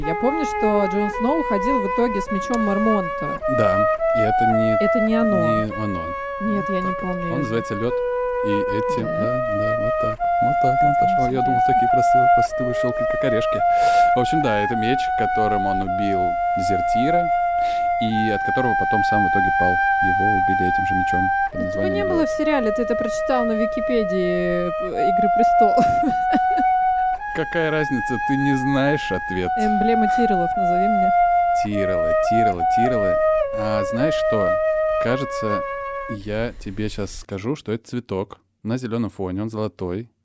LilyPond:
\new Staff \with { instrumentName = "flute" } { \time 4/4 \tempo 4 = 53 gis'4 b'4 cis''4 dis''8 e''16 fis''16 | e''8 dis''8 cis''2 b'4 | dis''4 f''4 fis''8 f''8 dis''4 | f''8 fis''16 gis''16 fis''4 f''2 |
g''2. dis''4~ | dis''2 f''4 fis''4 | gis''2 fis''4 f''4 | dis''8 f''16 fis''16 dis''8 cis''8 dis''4 cis''4 | }